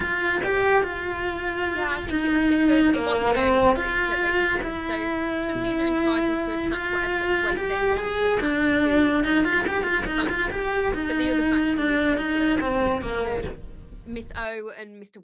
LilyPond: \new Staff \with { instrumentName = "cello" } { \time 4/4 \tempo 4 = 143 f'4 g'4 f'2~ | f'4 dis'2 ais4 | c'4 f'2 e'4~ | e'1 |
f'2 g'4 gis'4 | d'2 dis'8 f'8 g'8 f'8 | dis'8 f'8 g'4 dis'2 | d'4 dis'4 c'4 ais4 | }